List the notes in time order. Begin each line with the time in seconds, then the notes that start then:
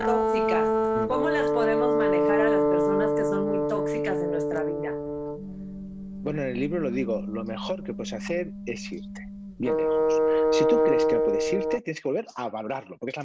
0.00 A3
1.09 D3
5.36 G3
9.64 D#3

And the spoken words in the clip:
tóxicas? Mm. ¿Cómo las podemos manejar a las personas que son muy tóxicas en nuestra vida? Bueno, en el libro lo digo, lo mejor que puedes hacer es irte bien lejos. Si tú crees que no puedes irte, tienes que volver a valorarlo, porque es la